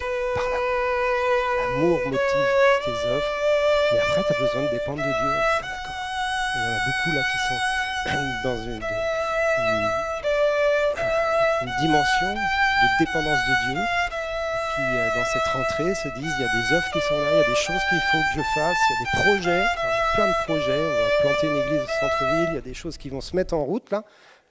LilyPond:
\new Staff \with { instrumentName = "violin" } { \time 4/4 \tempo 4 = 85 b'2. cis''4 | d''2. e''4 | fis''1~ | fis''8 e''2 d''4 e''8~ |
e''8 fis''4 g''4 fis''4 f''8 | e''2. fis''4 | d''4 g''4 a''4 g''8 f''8 | e''4 d''2 e''4 | }